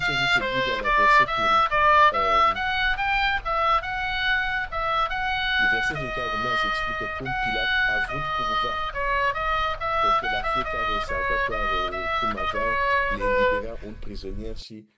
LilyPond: \new Staff \with { instrumentName = "oboe" } { \time 4/4 \tempo 4 = 141 f''4 c''4 d''4 e''4 | d''4 e''4 fis''4 g''4 | e''4 fis''2 e''4 | fis''2 dis''2~ |
dis''4 fis''2 dis''4~ | dis''4 cis''4 dis''4 e''4 | fis''8 e''8 dis''4 cis''4 dis''4 | e''4 dis''8 cis''4. b'4 | }